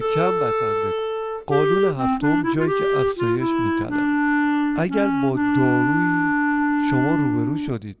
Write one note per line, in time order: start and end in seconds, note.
0.00 1.43 A4
1.49 1.94 G4
1.94 2.18 C4
2.19 2.42 D4
2.42 2.54 E4
2.57 2.67 F4
2.67 3.15 G4
3.16 3.37 F4
3.37 3.86 E4
3.87 4.83 D4
4.87 5.32 C#4
5.32 7.72 D4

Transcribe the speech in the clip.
کم بسنده کن. قانون هفتم جایی که افزایش میطلبه. اگر با دارویی شما روبرو شدید